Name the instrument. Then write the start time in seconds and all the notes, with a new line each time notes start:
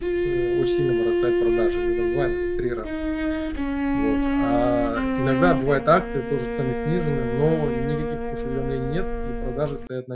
viola
0.01 F4
2.84 D#4
3.56 C#4
4.94 C4
5.66 A#3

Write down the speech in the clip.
Э, очень сильно вырастают продажи, иногда в два, иногда в три раза. Вот. А иногда бывают акции, тоже цены снижены, но никаких пуш-уведомлений нет и продажи стоят на